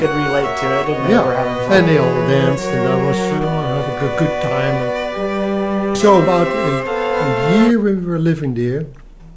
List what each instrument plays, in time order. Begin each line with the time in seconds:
0.00 cello A#3, trombone F#4, viola C#5, violin F#5
0.43 violin E5
0.86 cello B3, violin D#5
1.31 viola B4
1.69 cello E3, trombone G#4, violin C#5
2.56 cello F#3, trombone F#4, viola A#4
3.41 cello B3, viola B4, violin D5
5.12 cello G3, trombone G4
5.98 cello C4, viola C5, violin E5
6.85 cello B3, trombone A4, violin F5
7.28 cello A3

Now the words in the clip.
could relate to it, and they Yeah. were having fun. And they all danced, and I was uh, have a good, time. And so, about a, a year when we were living there,